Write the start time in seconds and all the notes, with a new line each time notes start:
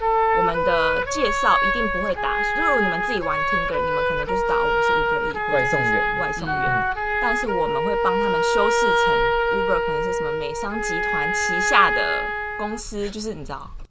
0.00 A4
0.52 B4
1.05 C#5
2.15 G#4
3.21 C#5
3.72 B4
4.27 A#4
5.34 G#4
6.45 F#4
6.95 G#4
7.46 A#4
10.70 G#4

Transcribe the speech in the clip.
我们的介绍一定不会打。如果你们自己玩 Tinder，你们可能就是打我是 Uber E 或者外送员，外送员。但是我们会帮他们修饰成 Uber 可能是什么美商集团旗下的公司，就是你知道，